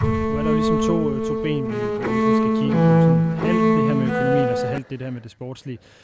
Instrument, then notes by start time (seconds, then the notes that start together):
double bass
0.01 A3
1.70 G#3
2.06 A3
2.72 E3
3.43 A3
4.07 B3